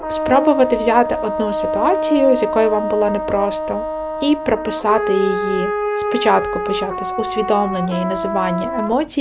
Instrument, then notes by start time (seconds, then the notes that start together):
trombone
0.00 D#4
4.86 G#4
6.89 F#4
7.90 E4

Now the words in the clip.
спробувати взяти одну ситуацію, з якою вам було непросто, і прописати її. Спочатку почати з усвідомлення і називання емоцій,